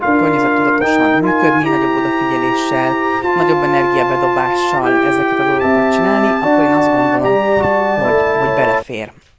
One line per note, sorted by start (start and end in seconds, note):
0.00 0.82 D4
0.00 0.80 F4
0.00 1.61 A#4
0.00 0.80 F5
0.80 1.61 D#4
0.80 1.22 D#4
0.80 1.20 G5
1.22 1.62 F4
1.22 1.65 G#5
1.61 3.21 E4
1.61 3.22 G4
1.61 5.61 C5
1.61 3.22 A#5
3.22 4.80 F4
3.22 4.82 F4
3.22 4.82 A5
4.80 5.60 E4
4.80 6.42 G4
4.80 5.60 G5
5.60 6.42 C4
5.60 6.41 E5
5.60 7.20 A5
6.42 7.22 D4
6.42 7.22 F#4
6.42 8.42 D5
7.22 8.03 G3
7.22 7.59 G4
7.22 7.62 A#5
7.59 7.99 F#4
7.59 8.82 A5
8.03 8.83 A3
8.03 8.83 E4
8.43 8.83 C#5